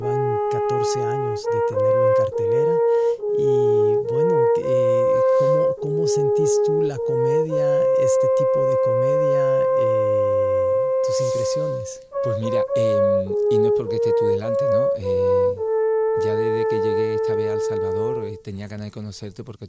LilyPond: \new Staff \with { instrumentName = "horn" } { \time 4/4 \tempo 4 = 104 gis'2~ gis'8 ais'8 c''4 | ais'4. gis'4. ais'4 | c''2 gis'2 | ais'4 c''2.~ |
c''1~ | c''4 cis''8 c''8 cis''4 gis'4 | ais'4 cis''4 b'4 a'4~ | a'1 | }